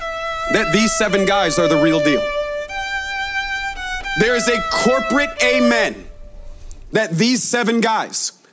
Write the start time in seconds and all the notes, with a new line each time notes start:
0.00 E5
1.09 D5
2.68 G5
3.75 F#5
4.04 G5
4.28 E5
5.36 D5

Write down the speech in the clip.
that these seven guys are the real deal. There is a corporate amen that these seven guys